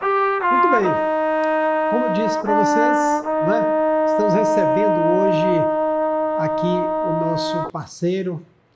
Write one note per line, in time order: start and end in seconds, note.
0.01 0.41 G4
0.41 0.82 F4
0.82 2.44 D#4
2.45 3.23 D4
3.23 7.69 D#4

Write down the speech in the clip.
Muito bem. Como eu disse para vocês, né? estamos recebendo hoje aqui o nosso parceiro